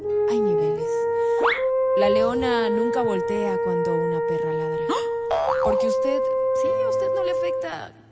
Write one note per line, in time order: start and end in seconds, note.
0.00 0.77 G#4
0.77 1.54 A#4
1.55 2.31 C5
2.31 5.39 A#4
5.44 7.72 C5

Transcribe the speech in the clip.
hay niveles. La leona nunca voltea cuando una perra ladra. Porque usted, sí, a usted no le afecta